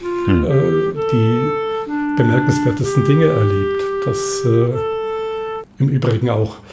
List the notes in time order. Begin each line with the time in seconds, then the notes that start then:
0.00 F4
0.46 G4
0.94 A4
1.87 D4
2.82 G4
4.70 A4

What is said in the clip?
hm. Äh, die bemerkenswertesten Dinge erlebt. Das äh, im Übrigen auch